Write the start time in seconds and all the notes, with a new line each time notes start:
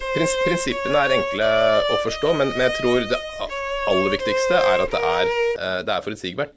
0.00 C5
0.70 C#5
1.41 D5
2.06 D#5
3.49 C#5
4.18 C5
4.90 A#4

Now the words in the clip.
Prins, prinsippene er enkle å forstå, men, men, jeg tror det aller viktigste er at det er, uh, det er forutsigbart.